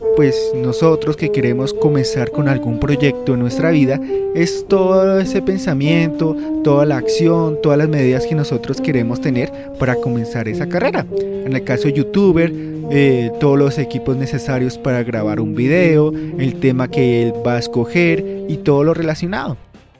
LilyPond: \new Staff \with { instrumentName = "tuba" } { \time 4/4 \tempo 4 = 103 a2 gis4 a4 | d'4 b4 c'4 g'4 | g4 c'4 d'4 dis'4 | a2 ais4 c'4 |
cis'4 ais4 f4 g4 | gis4 dis4 ais2~ | ais2 dis4 d8 dis8 | f4 ais2 g4 | }